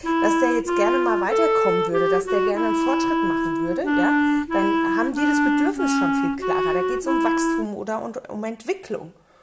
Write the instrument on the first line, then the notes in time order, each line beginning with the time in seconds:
clarinet
0.03 E4
0.64 F4
1.27 A4
1.91 G4
2.24 F#4
2.53 E4
3.82 D4
4.47 E4
5.12 D4
5.74 C#4
6.38 F#4
7.02 E4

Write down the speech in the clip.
dass der jetzt gerne mal weiterkommen würde, dass der gerne einen Fortschritt machen würde, ja, dann haben die das Bedürfnis schon viel klarer. Da geht es um Wachstum oder um Entwicklung.